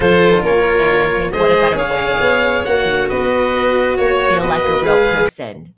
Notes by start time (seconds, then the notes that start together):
0.00 F3 F4 A4 C5
0.42 A#3 A#4 C#5
1.31 G#3 G#4 C5 D#5
1.74 C#4 C#5 F5
2.20 B3
2.64 A#3 F#4 F#5
3.08 B3 B4 D#5
3.96 A#3 C#5
4.41 B3 B4 D#5
4.63 A#3
4.83 G#3 G#4 F5